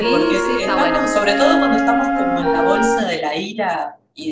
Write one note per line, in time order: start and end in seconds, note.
0.00 0.61 A#3
0.00 0.62 F4
0.00 0.60 A#4
0.00 0.59 C#5
0.59 1.23 C4
0.59 1.19 D#4
0.59 2.41 G#4
0.59 1.20 D#5
1.19 2.99 C#4
1.19 2.12 C#4
1.19 2.41 F5
2.12 2.43 C4
2.41 3.02 A#3
2.41 3.02 A#4
2.41 3.01 G5